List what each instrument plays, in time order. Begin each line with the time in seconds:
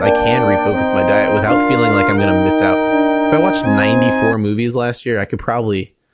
0.00 tuba A#3, trombone D4, horn D5, trumpet G5
0.73 tuba C4, trombone D#4, horn C5
1.45 tuba D4, trombone F4, horn A#4, trumpet F5
2.17 trombone D#4, tuba D#4, trumpet G5
2.90 tuba D4
3.62 tuba C4, horn C5, trumpet G#5